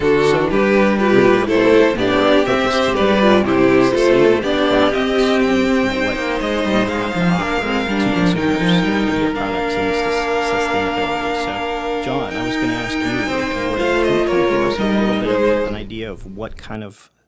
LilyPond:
<<
  \new Staff \with { instrumentName = "violin" } { \time 4/4 \tempo 4 = 122 a'4 b'4 g'4 c''4 | d''4 e''4 d''4 c''4~ | c''4 d''4 dis''4 g''4~ | g''4 dis''4 f''2~ |
f''4 g''2 f''4~ | f''1~ | f''4 g''2. | f''8 dis''8 cis''4 dis''4 c''4 | }
  \new Staff \with { instrumentName = "violin" } { \time 4/4 fis'4 g'4 b'4 a'4 | g'4. c''8 b'4 g'4 | a'4 g'2. | c''2. ais'4~ |
ais'1~ | ais'1~ | ais'2. c''4~ | c''4 ais'2 gis'4 | }
  \new Staff \with { instrumentName = "viola" } { \time 4/4 d'2 f'4 e'4 | d'4 c'8 g'4 f'8 e'4 | f'4 d'4 c'2 | dis'2. d'8 c'8 |
d'4 dis'2 d'4~ | d'1~ | d'4 dis'2. | f'2 dis'2 | }
  \new Staff \with { instrumentName = "cello" } { \time 4/4 d4 g2 a4 | b4 c'4 g4 c4 | a4 b4 c'2~ | c'8 ais8 gis8 g8 gis8 f8 ais8 gis8 |
g8 f8 dis8 f8 g8 dis8 ais4~ | ais1~ | ais4 dis'4. d'8 c'8 ais8 | a4 ais8 gis8 g4 gis4 | }
>>